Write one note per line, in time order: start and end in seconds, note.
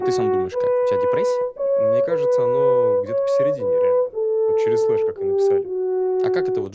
0.00 0.51 F#4
0.52 1.54 B4
1.56 2.07 C#5
2.07 3.05 B4
3.05 3.56 C#5
3.58 4.09 B4
4.13 5.15 A4
5.16 5.64 G4
5.64 6.66 F#4